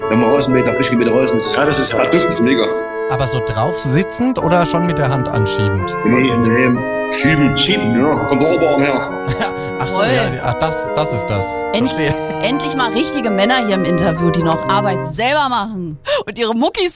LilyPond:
<<
  \new Staff \with { instrumentName = "trumpet" } { \time 4/4 \tempo 4 = 127 cis''4 e''4 cis''4. d''8 | e''4 cis''2.~ | cis''4~ cis''16 a'2 ais'8.~ | ais'16 c''4 cis''4 dis''4 f''8.~ |
f''16 fis''4 f''2 fis''8.~ | fis''2. f''4~ | f''4 g''2. | f''4 dis''4 d''8 c''4. | }
  \new Staff \with { instrumentName = "horn" } { \time 4/4 a'4 b'4 a'2 | b'4 a'2.~ | a'4~ a'16 fis'2 g'8.~ | g'16 a'4 ais'4 gis'4.~ gis'16~ |
gis'2.~ gis'16 ais'8.~ | ais'2 b'2 | ais'2.~ ais'8 c''8 | d''4 c''4 b'4 g'4 | }
  \new Staff \with { instrumentName = "trombone" } { \time 4/4 e'2. fis'4 | e'1~ | e'4~ e'16 d'2~ d'8.~ | d'16 f'2 dis'4 cis'8.~ |
cis'16 gis4 cis'2~ cis'8.~ | cis'2 dis'2 | d'4 dis'4. f'8 g'4~ | g'2 f'8 dis'4. | }
  \new Staff \with { instrumentName = "tuba" } { \time 4/4 a4 gis4 a4 gis8 fis8 | gis4 a2.~ | a4~ a16 d'4 d4 g8.~ | g16 f4 ais4 c'4 cis'8.~ |
cis'16 c'4 cis'4 cis4 fis8.~ | fis2 b8 ais8 gis8 f8 | ais4 dis2 dis'4 | b4 c'4 g4 c4 | }
>>